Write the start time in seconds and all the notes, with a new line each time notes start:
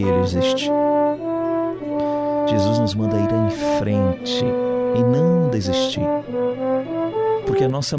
0.01 B3
0.32 C4
0.59 D4
1.17 E4
1.80 D4
2.96 E4
3.56 D4
3.87 C4
4.18 B3
5.62 C4
5.94 D4
6.27 B3
6.54 C4
6.85 E4
7.12 A4
7.43 G4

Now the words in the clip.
Ele existe. Jesus nos manda ir em frente e não desistir. Porque a nossa